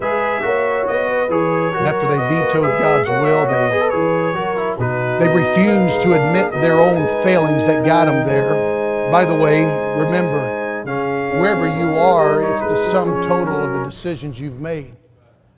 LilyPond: <<
  \new Staff \with { instrumentName = "trumpet" } { \time 4/4 \tempo 4 = 138 e''2 dis''4 cis''4~ | cis''4 dis''4 e''4 fis''8 e''8 | dis''4 cis''2 b'4 | dis''4 f''2 dis''4 |
gis''2 g''4 gis''4~ | gis''1~ | gis''4 f''2. | dis''8 cis''8 b'4 cis''4 ais'4 | }
  \new Staff \with { instrumentName = "horn" } { \time 4/4 b'4 cis''4. b'4. | ais'4 b'2 cis''4~ | cis''8 b'4. ais'4 fis'4~ | fis'4 b'4 ais'8 gis'8 fis'4 |
b'4 ais'2 c''4~ | c''1~ | c''4 gis'2 ais'4~ | ais'4 gis'2 fis'4 | }
  \new Staff \with { instrumentName = "trombone" } { \time 4/4 gis'4 fis'2 gis'4 | fis'2 gis'4 fis'4~ | fis'8 gis'16 a'16 gis'4 fis'8 e'8 dis'4~ | dis'2 d'4 dis'4~ |
dis'1~ | dis'1~ | dis'4 cis'2. | dis'2 cis'2 | }
  \new Staff \with { instrumentName = "tuba" } { \time 4/4 gis4 ais4 b4 e4 | fis4 b8 ais8 gis4 ais4 | b4 e4 fis4 b,4 | b4 ais8 gis8 ais4 b8 ais8 |
gis4 dis'4 dis4 gis4~ | gis1~ | gis4 cis4 cis'8 c'8 ais8 gis8 | g4 gis8 fis8 f4 fis4 | }
>>